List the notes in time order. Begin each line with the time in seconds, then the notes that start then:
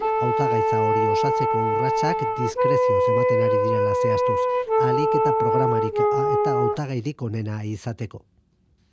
0.00 A4
2.55 B4
4.66 A4
5.90 G#4